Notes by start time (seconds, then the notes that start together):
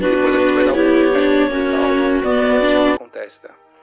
0.00 B3 D4 F#4 B4
0.72 E4 G4 C#5
1.15 D4
1.48 A#3 C#4 F#4
2.23 B3 D5
2.61 D4